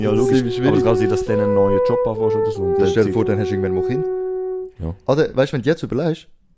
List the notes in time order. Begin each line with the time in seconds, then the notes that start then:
0.00 G4
0.42 F#4
1.26 B4
2.13 A4
2.54 G4
3.00 F#4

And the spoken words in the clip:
ja das ist logisch, irgendwie aber es kann sein, dass du dann einen neuen Job anfängst oder so. Und Ja, stell dir vor, dann hast du irgendwann mal Kind. Ja. Oder, weißt du, wenn du jetzt überlegst,